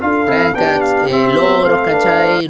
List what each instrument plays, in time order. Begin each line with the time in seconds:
0.00 tuba D4, trombone F4, horn A4, trumpet F5
0.26 tuba C4, trombone E4
0.54 tuba B3, trombone D4, horn G4, trumpet G5
0.81 trumpet F5
1.09 tuba C4, trombone C4, trumpet E5
1.36 tuba B3
1.61 tuba A3, horn A4, trumpet F5
1.90 trombone D4, horn B4
2.17 horn C5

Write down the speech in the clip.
Traen eh, logros, ¿cachai?